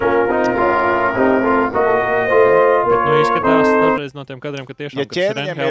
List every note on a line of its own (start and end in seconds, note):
0.00 0.28 A#3
0.00 0.28 C#4
0.00 1.14 F4
0.00 1.71 A#4
0.28 0.57 C4
0.28 0.56 D#4
0.56 1.15 C#4
0.56 1.13 F4
1.14 1.72 C4
1.14 1.43 D#4
1.14 1.41 G4
1.41 1.72 F4
1.41 1.69 A4
1.71 2.30 A#3
1.71 2.29 F#4
1.71 1.85 A#4
1.71 2.87 D#5
1.85 1.99 A4
2.01 2.25 A#4
2.25 2.84 A3
2.25 3.42 F4
2.25 2.82 C5
2.84 3.41 A#3
2.84 3.40 A#4
2.84 3.43 C#5
3.40 3.98 C4
3.40 3.98 D#4
3.40 3.97 A4
3.40 3.98 C5